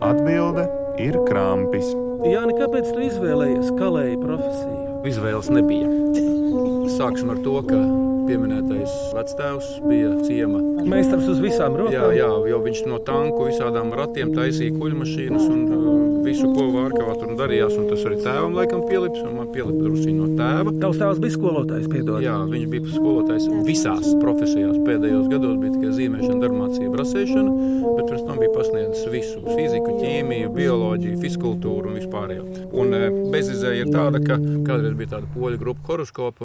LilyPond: \new Staff \with { instrumentName = "tuba" } { \time 4/4 \tempo 4 = 55 d'8 cis'8 b4 ais4 b4 | cis'4 d'4 b4 c'4 | cis'4 d'4 c'8 ais8 a4 | ais4 dis4 dis'8 d'8 c'8 ais8 |
gis4 ais4 dis2~ | dis4 dis'4 d'4 c'4 | b4 c'8 ais8 a4 ais4 | f4 fis4 g4 d4 | }